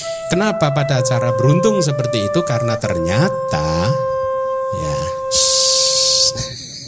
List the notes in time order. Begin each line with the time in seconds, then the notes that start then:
0.00 E5
0.94 C5
1.86 D5
2.81 C5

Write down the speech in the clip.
Kenapa pada cara beruntung seperti itu? Karena ternyata ya